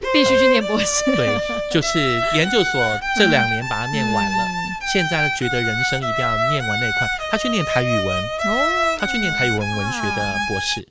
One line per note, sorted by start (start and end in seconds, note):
0.03 0.60 C5
0.60 1.80 D5
1.81 2.41 E5
2.42 3.01 F#5
3.01 3.61 G5
3.61 4.80 A5
4.80 5.40 G5
5.41 6.01 F#5
6.01 6.59 E5
6.59 7.18 F#5
7.18 8.38 D#5
8.38 8.98 E5
8.99 9.59 F#5
9.61 10.81 G#5